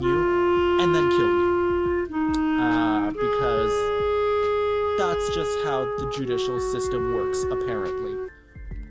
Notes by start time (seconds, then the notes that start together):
0.00 F4
2.09 D#4
3.14 G#4
6.22 F#4